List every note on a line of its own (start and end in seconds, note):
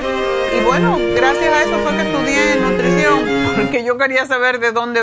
0.00 0.23 C4
0.00 0.49 G4
0.00 0.94 C5
0.00 0.93 D#5
0.23 0.46 A#3
0.49 0.70 A3
0.49 1.84 F4
0.70 0.93 F3
0.94 1.63 A#3
0.94 2.33 A#4
0.94 1.88 D5
1.63 1.86 G#3
1.84 2.09 G3
1.84 2.77 D#4
1.84 2.32 D#5
2.09 2.32 D#3
2.32 2.56 G#3
2.32 3.73 G#4
2.32 2.79 C5
2.58 2.78 F#3
2.78 3.01 F3
2.78 3.03 F4
2.78 3.04 C#5
3.03 3.27 D#3
3.03 3.25 D#4
3.03 3.25 D#5
3.25 3.74 C#3
3.25 3.48 C#4
3.25 3.72 F5
3.49 3.72 C4